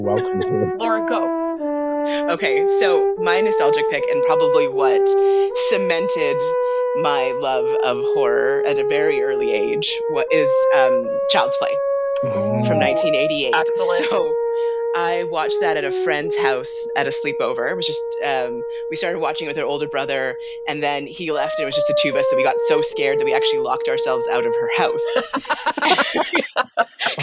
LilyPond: \new Staff \with { instrumentName = "horn" } { \time 4/4 \tempo 4 = 76 fis'4 e'4 d'4 g'4 | a'4 b'4 g'4 b'4~ | b'4. a'8 gis'2~ | gis'8 ais'8 c''4 cis''2 |
dis''4 ais'2~ ais'8 gis'8 | fis'8 gis'8 ais'2.~ | ais'2. dis''8 d''8 | c''8 ais'8 a'4 ais'2 | }